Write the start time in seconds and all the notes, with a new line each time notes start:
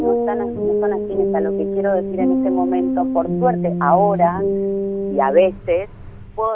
0.00 A#3
0.55 G#3
1.13 G3
2.18 C4
3.25 F3
4.37 G3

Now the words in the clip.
no están, no son afines a lo que quiero decir en este momento, por suerte ahora, y a veces, puedo